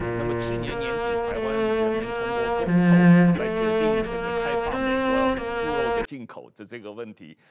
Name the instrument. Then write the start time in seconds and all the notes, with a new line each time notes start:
cello
0.00 A#2
0.70 A#3
1.35 A3
2.02 A#3
2.67 F3
3.37 A3
4.04 A#3
4.72 C4
5.37 A#3